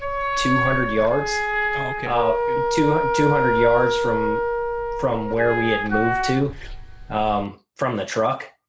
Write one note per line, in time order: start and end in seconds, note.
0.00 1.07 C#5
1.10 2.15 G#4
2.15 5.36 A#4
5.36 5.89 G#4
5.89 6.43 F#4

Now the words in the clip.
200 yards. Oh, okay. Uh, two, 200 yards from, from where we had moved to, um, from the truck